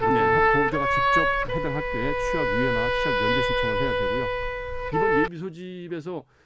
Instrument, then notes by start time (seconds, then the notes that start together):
oboe
0.00 A4
0.72 C#5
1.48 B4
4.92 A4